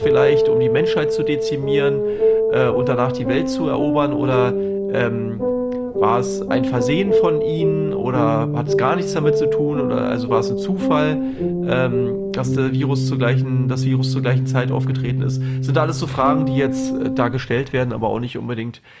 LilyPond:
\new Staff \with { instrumentName = "tuba" } { \time 4/4 \tempo 4 = 111 a2. gis4 | a4 b4 c'4 d'4 | g2 b4 g4 | c'8 b8 a4 g4 d4 |
g4 a4 b4 g4 | c'4 f4 g4 c4~ | c1~ | c2 c'2 | }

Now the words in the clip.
vielleicht, um die Menschheit zu dezimieren äh, und danach die Welt zu erobern oder ähm, war es ein Versehen von ihnen oder hat es gar nichts damit zu tun oder also war es ein Zufall? ähm, dass der Virus zur gleichen, das Virus zur gleichen Zeit aufgetreten ist. Sind alles so Fragen, die jetzt äh, da gestellt werden, aber auch nicht unbedingt